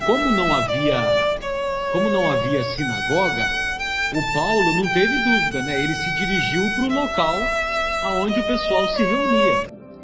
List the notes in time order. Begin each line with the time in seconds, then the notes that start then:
0.00 E5
0.68 D5
1.41 C#5
2.77 F#5
3.78 G5
4.13 A5
4.83 G5
5.51 F#5
6.89 E5
8.28 D#5
8.96 C#5